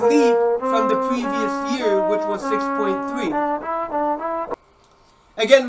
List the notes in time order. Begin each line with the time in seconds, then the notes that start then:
0.00 A#3
0.59 C4
1.22 C#4
1.80 D#4
2.40 C#4
3.31 D4
3.61 E4
3.90 D4
4.18 E4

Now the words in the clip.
leap from the previous year, which was 6.3. Again,